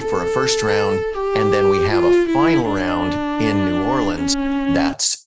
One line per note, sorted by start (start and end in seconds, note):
0.00 1.14 A4
1.14 1.90 G4
1.90 2.26 F4
2.26 2.64 E4
2.64 4.16 D4
4.17 4.93 C#4